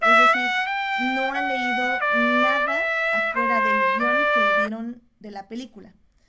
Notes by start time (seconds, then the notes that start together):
0.01 E5
0.33 F#5
0.66 G5
1.34 F#5
2.00 D5
2.67 E5
3.35 C5
3.99 D5